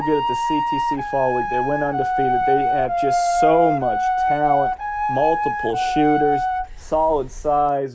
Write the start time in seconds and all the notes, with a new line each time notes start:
0.00 A#5
0.96 G#5
1.91 F#5
2.87 F5
3.79 F#5
4.78 G#5
5.71 F#5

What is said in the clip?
good at the CTC Fall League. They went undefeated. They have just so much talent, multiple shooters, solid size,